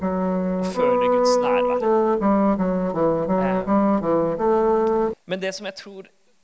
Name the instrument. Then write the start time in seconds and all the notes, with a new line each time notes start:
bassoon
0.00 F#3
0.73 B3
1.80 A3
2.20 G3
2.57 F#3
2.93 E3
3.27 F#3
3.66 G3
4.00 E3
4.37 A3